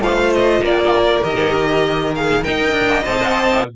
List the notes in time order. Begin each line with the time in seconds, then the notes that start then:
0.00 A3 F4 C5 F5
0.33 D#5
0.61 A#3 A#4 D5
1.22 D#3 G4 D#5
2.15 G#4 F5
2.43 D#4 A#4 D#5 G5
2.72 D4
3.03 C4 C5 A5